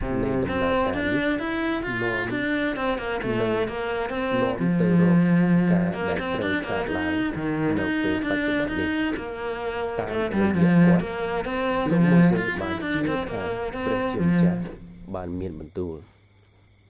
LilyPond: \new Staff \with { instrumentName = "cello" } { \time 4/4 \tempo 4 = 131 c4 c'4 d'4 e'4 | f'4 d'4 c'8 ais8 a4 | ais4 c'4 f2~ | f4 ais8 c'8 d'8 ais8 dis'4 |
dis4 dis'4 d'4 dis'4 | ais2 a8 g8 f4 | ais4 c'4 f4 f'8 e'8 | d'8 c'8 ais4 c'4 f4 | }